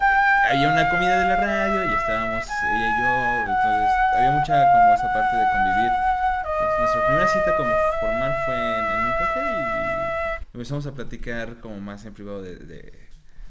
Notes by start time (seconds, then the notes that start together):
0.00 G5
0.48 F5
1.46 E5
2.48 G#5
3.46 F#5
4.48 F5
4.97 F#5
6.43 D#5
7.91 E5